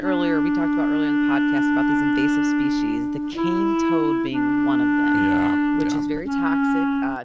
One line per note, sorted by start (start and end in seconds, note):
0.00 3.33 D4
3.34 4.29 E4
4.30 6.20 D4
6.23 7.16 C#4